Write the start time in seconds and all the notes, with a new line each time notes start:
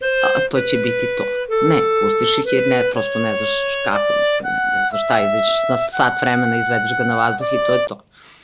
0.01 C5
0.53 B4
1.49 A4
2.45 B4
2.94 C#5
3.92 D5
4.42 F#5
4.91 E5
5.92 F#5
7.39 D5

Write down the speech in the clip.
a to će biti to. Ne, pustiš ih jer ne, prosto ne znaš kako, ne, ne znaš šta, izađeš na sat vremena, izvedeš ga na vazduh i to je to.